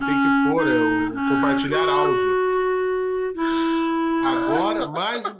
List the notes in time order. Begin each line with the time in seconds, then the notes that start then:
0.00 C#4
0.55 D#4
1.12 C#4
1.68 F#4
3.34 E4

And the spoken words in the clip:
tem que pôr é, o compartilhar áudio. Agora, mais